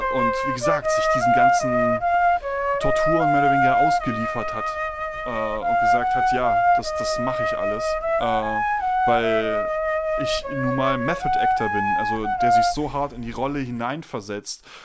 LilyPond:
\new Staff \with { instrumentName = "flute" } { \time 4/4 \tempo 4 = 150 c''4. d''8 dis''4 f''4 | dis''4 f''4 cis''4 dis''4 | f''2 dis''2~ | dis''2 f''4 fis''4 |
f''4 dis''2. | e''8 fis''8 gis''4 fis''4 e''8 dis''8~ | dis''2 cis''2 | fis''4 gis''4. fis''8 f''4 | }